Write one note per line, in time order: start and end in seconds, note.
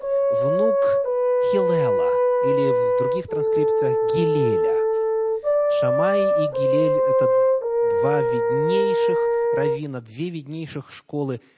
0.00 1.05 C#5
1.05 3.23 B4
3.28 5.42 A4
5.42 6.52 D5
6.53 7.61 C5
7.61 9.79 A#4